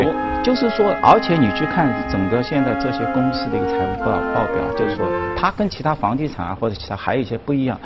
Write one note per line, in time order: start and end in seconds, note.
0.00 0.50 C4
0.00 0.52 D#4
0.00 3.48 G#4
0.00 0.50 G#5
0.50 0.98 C#4
0.50 0.99 C#4
0.50 1.00 E5
0.98 2.47 G#3
0.98 2.47 C4
0.98 2.49 D#5
2.49 2.97 C#4
2.49 3.96 C#4
2.49 3.49 F5
2.97 3.47 C4
3.48 3.97 A#3
3.48 3.98 A#4
3.48 3.96 F#5
3.96 4.46 A3
3.96 4.45 C4
3.96 4.73 F4
3.96 4.20 F5
4.25 4.49 D#5
4.46 4.95 A#3
4.46 4.71 C#4
4.46 4.96 C#5
4.73 4.98 D#4
4.73 4.96 G4
4.96 5.47 F3
4.96 5.49 F4
4.96 5.46 A4
4.96 5.46 C5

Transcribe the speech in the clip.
对，就是说，而且你去看整个现在这些公司的一个财务报报表，就是说它跟其他房地产啊或者其他还有一些不一样。